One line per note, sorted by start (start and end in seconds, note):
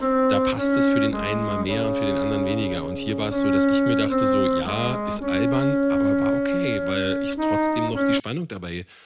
0.00 0.55 C4
0.56 1.11 C#4
1.11 1.66 G#3
1.66 3.29 C#3
3.29 4.09 C#4
4.09 4.63 C4
4.65 5.19 G#3
5.19 7.37 C#4
7.37 7.91 D#4
7.93 8.20 C#4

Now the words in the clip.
da passt es für den einen mal mehr und für den anderen weniger. Und hier war es so, dass ich mir dachte, so, ja, ist albern, aber war okay, weil ich trotzdem noch die Spannung dabei